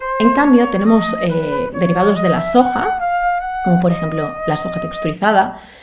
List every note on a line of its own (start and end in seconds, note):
0.00 0.42 C5
0.42 0.85 C#5
0.85 1.28 D#5
1.29 1.71 B4
1.73 2.15 C#5
2.15 2.35 D#5
2.35 2.57 E5
2.59 3.00 F#5
3.00 3.40 F5
3.40 3.82 F#5
3.86 5.15 D#5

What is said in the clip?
En cambio, tenemos eh, derivados de la soja, como por ejemplo la soja texturizada,